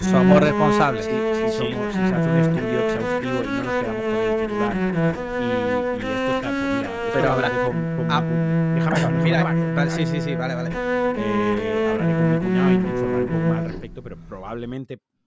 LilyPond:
\new Staff \with { instrumentName = "cello" } { \time 4/4 \tempo 4 = 140 fis4 gis4 a2 | gis8 fis8 e4 a4 b8 c'8 | cis'8 b8 a4. gis8 fis8 e8 | b2 c'4 cis'4 |
ais4 b4 e2~ | e1~ | e4 b4 gis4 a4 | e4 fis4 b,4 e4 | }